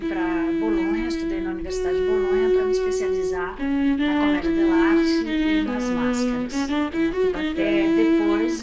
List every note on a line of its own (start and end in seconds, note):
0.01 1.66 E4
1.66 3.54 F#4
3.58 3.98 C#4
3.98 4.40 D4
4.43 5.25 E4
5.25 5.65 D#4
5.65 6.49 B3
6.52 6.68 C#4
6.68 6.89 D4
6.93 7.12 E4
7.12 7.33 F#4
7.35 7.54 D#4
7.54 8.59 E4